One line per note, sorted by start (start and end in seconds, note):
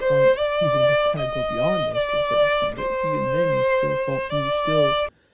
0.00 0.36 C5
0.36 1.15 D5
1.16 1.93 D#5
1.93 2.72 D5
2.76 4.29 C5
4.29 5.08 D5